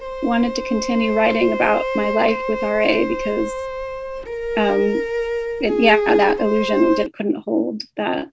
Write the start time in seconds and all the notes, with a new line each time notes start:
0.00 C5
4.25 A#4
5.66 G#4
6.38 C5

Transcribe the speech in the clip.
wanted to continue writing about my life with RA because, um, it, yeah, that illusion did couldn't hold that.